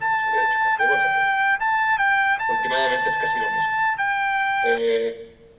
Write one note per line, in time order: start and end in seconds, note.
0.00 0.78 A5
0.78 1.58 G5
1.59 1.98 A5
1.98 2.38 G5
2.39 3.97 A5
3.97 4.77 G5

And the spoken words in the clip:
pues hubiera dicho casas de bolsa, pero últimamente es casi lo mismo. Eh,